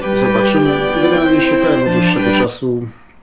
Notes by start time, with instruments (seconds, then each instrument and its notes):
0.00 cello G3, viola G4, violin B4 G5
0.61 cello B3, violin D5
0.94 viola F4
1.22 cello C4, viola E4, violin C5
1.85 cello F3, viola D4, violin A5
2.15 cello G3, violin B4 G5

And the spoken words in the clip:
zobaczymy. Generalnie szukałem od dłuższego czasu